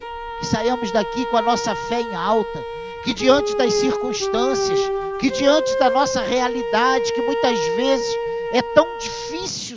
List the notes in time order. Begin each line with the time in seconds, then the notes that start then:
0.00 A#4
3.18 G#4
4.19 G4
5.29 C5
6.34 A#4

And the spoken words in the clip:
Que saiamos daqui com a nossa fé em alta, que diante das circunstâncias, que diante da nossa realidade, que muitas vezes é tão difícil,